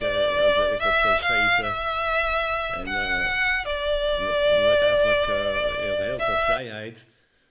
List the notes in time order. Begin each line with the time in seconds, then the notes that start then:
0.00 D5
0.80 E5
1.21 F5
1.62 E5
2.86 F#5
3.65 D5
6.19 E5